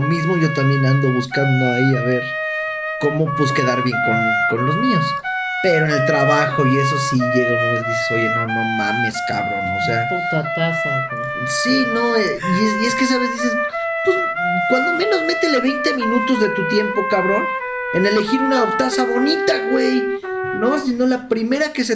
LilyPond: \new Staff \with { instrumentName = "trumpet" } { \time 4/4 \tempo 4 = 92 cis''2 fis''4 dis''4~ | dis''4 cis''4 f''4 cis''4 | fis''4 dis''4 cis''4 dis''4 | e''4 g''4 f''2 |
e''4 d''2 c''4~ | c''8 d''8 e''4 f''4 e''4 | d''8 c''8 b'4 c''4 b'4 | a'4 g'2 fis'4 | }